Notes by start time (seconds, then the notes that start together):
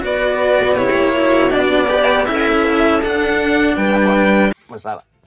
0.00 B3 F#4 B4 D5
0.76 E4 G4 C#5
0.95 A#3
1.15 F#4
1.50 B3 D4 D5
1.88 G4 B4
2.25 C#4 E4 A4 E5
3.02 D4 F#5
3.76 G3 B4 G5